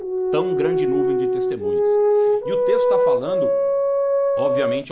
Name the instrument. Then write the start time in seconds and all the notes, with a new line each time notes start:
horn
0.00 F#4
1.59 G#4
2.41 B4
3.22 C#5